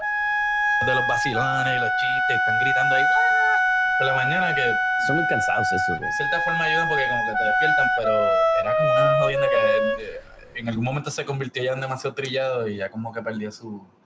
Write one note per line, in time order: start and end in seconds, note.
0.00 1.32 G#5
1.32 5.99 F#5
6.00 7.33 G#5
7.33 7.99 F#5
8.02 8.64 E5
8.64 9.30 D#5
9.32 9.99 C#5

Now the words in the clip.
de los vacilones y los chistes, están gritando ahí ¡ah! Por la mañana que Son muy cansados esos, güey. de cierta forma ayudan porque como que te despiertan, pero era como una jodienda que eh, en algún momento se convirtió ya en demasiado trillado y ya como que perdía su,